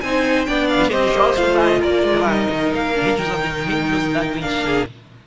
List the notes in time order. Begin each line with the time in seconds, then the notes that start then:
0.00 C4 D#4 C5 G#5
0.45 B3 D4 D5 G5
0.68 F5
0.90 C4 G4 C5 D#5
1.11 A#3
1.35 A3 F4 F5
1.59 D#5
1.78 A#3 A#4 D5
2.03 G#3
2.24 G3 D#4 D#5
2.50 D#3
2.74 A#3 F5
2.94 D4
3.18 D#3 D#4 G5
4.41 A#3 D4 F5
4.64 G#4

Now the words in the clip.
dos religiosos judaicos pela religiosidade doentia,